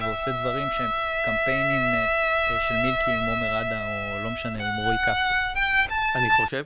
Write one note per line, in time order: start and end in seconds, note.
0.00 4.57 E5
4.59 5.55 F#5
5.55 5.87 G5
5.89 6.48 A5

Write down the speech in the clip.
ועושה דברים שהם קמפיינים אה, אה, של מילקי עם עומר אדם, או לא משנה, עם רועי כפרי. אני חושב